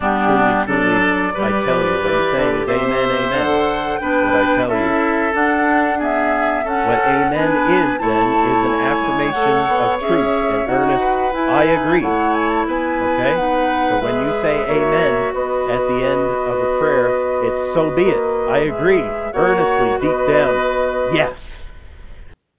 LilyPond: <<
  \new Staff \with { instrumentName = "flute" } { \time 4/4 \tempo 4 = 90 g'4 d''2. | e''4 fis''4 g''4 e''4 | fis''4 e''4 fis''4 gis''4 | a''4 gis''4 fis''4 e''4 |
fis''4 gis''4 fis''8 gis''16 a''16 gis''4 | fis''4 e''2 dis''4~ | dis''1 | e''4 fis''4 dis''2 | }
  \new Staff \with { instrumentName = "oboe" } { \time 4/4 d'4 a'4 b'2 | c''2 b'4 a'4~ | a'4 gis'4 a'4 b'4 | cis''1~ |
cis''8 b'4. cis''4 b'4~ | b'2 cis''4 b'4~ | b'1~ | b'4 cis''4 b'2 | }
  \new Staff \with { instrumentName = "clarinet" } { \time 4/4 b4 d'4 g'2~ | g'4 a'4 d'4 e'4 | d'4 b4 cis'4 d'4 | e'2 a'4 gis'4 |
fis'4 e'8 dis'8 e'2 | dis'4 gis'4 fis'2~ | fis'1 | gis'4 fis'2. | }
  \new Staff \with { instrumentName = "bassoon" } { \time 4/4 g4 fis4 g8 f8 e8 d8 | c4 d4 b4 cis'4 | d'2 cis'4 b4 | a4. gis8 a8 b8 cis'4 |
dis'4 e'4 a4 b4~ | b4 gis4 ais4 b4~ | b2. ais4 | gis4 ais4 b2 | }
>>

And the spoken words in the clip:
Truly, truly, I tell you. What he's saying is, Amen, amen, what I tell you. What amen is then is an affirmation of truth, an earnest I agree. Okay? So when you say amen at the end of a prayer, it's so be it. I agree, earnestly, deep down, yes.